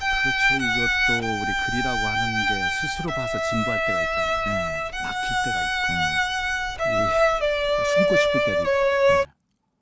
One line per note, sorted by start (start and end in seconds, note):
0.00 0.59 G5
0.59 1.21 F#5
1.21 3.07 G5
3.07 4.91 E5
4.91 6.77 F#5
6.78 7.40 E5
7.40 8.64 D5
8.64 9.25 C#5